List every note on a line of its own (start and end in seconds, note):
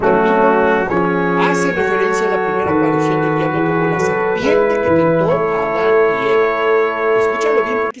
0.00 0.88 F#3
0.00 0.86 A3
0.00 0.87 C#4
0.00 0.89 F#4
0.87 1.75 F3
0.87 1.75 C#4
0.87 1.75 G#4
0.87 2.65 C#5
1.75 2.63 F#3
1.75 4.40 F#4
1.75 3.53 A4
2.65 3.52 D#3
2.65 5.28 B4
3.52 3.96 E3
3.52 3.97 G#4
3.96 4.40 F#3
3.96 4.41 A4
4.41 4.85 G#3
4.41 7.91 E4
4.41 5.29 B4
4.87 5.31 E3
5.28 7.91 A3
5.28 7.91 A4
5.28 7.91 C#5